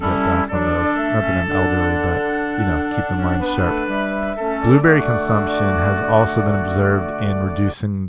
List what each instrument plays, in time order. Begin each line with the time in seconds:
0.00 bassoon G3, clarinet C#4, oboe E4, flute A4
0.47 bassoon F#3, clarinet D4, oboe A4, flute D5
0.73 bassoon D3
0.95 bassoon A3, flute E5
1.19 clarinet C#4
1.47 bassoon D3, clarinet D4, flute F#5
2.89 bassoon D4
3.16 bassoon C#4
3.38 bassoon B3, oboe B4
3.63 bassoon A3
3.87 bassoon G3, flute E5
4.36 bassoon A3, clarinet C#4, oboe A4
4.60 flute D5
4.82 bassoon D3, clarinet A3, oboe F#4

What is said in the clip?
get back on those. Not that I'm elderly, but you know, keep the mind sharp. Blueberry consumption has also been observed in reducing